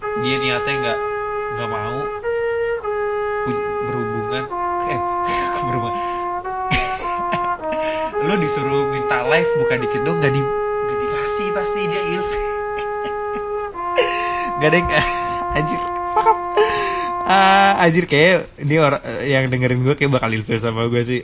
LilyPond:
\new Staff \with { instrumentName = "trombone" } { \time 4/4 \tempo 4 = 107 gis'1 | ais'4 gis'2. | f'2.~ f'8 fis'8~ | fis'8 f'4 dis'4 gis'4.~ |
gis'8 ais'4 gis'2~ gis'8~ | gis'1~ | gis'8 f'2.~ f'8~ | f'1 | }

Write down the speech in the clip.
dia niatnya nggak nggak mau berhubungan eh berhubungan. Lu disuruh minta live buka dikit dong nggak di gak dikasih pasti dia ilfil gak ada yang anjir fuck. Up Ah, anjir kayak ini orang yang dengerin gue kayak bakal ilfil sama gue sih.